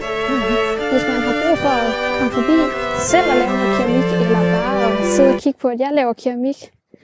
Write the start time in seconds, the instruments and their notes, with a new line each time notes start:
0.00 cello A3, viola A4, violin C#5 E5
0.75 cello D4, violin D5 F5
1.51 cello B3, viola G4, violin G5
2.31 cello C4, violin C5 E5
2.72 cello B3
3.07 cello A3, viola F4, violin F5
3.44 cello G3, viola G4, violin E5
3.84 cello F3, viola A4, violin D5
4.61 cello G3, viola G4, violin B4
4.99 viola F4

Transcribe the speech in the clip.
Mm. Hvis man har brug for at komme forbi selv og lave noget keramik, eller bare at sidde og kigge på, at jeg laver keramik,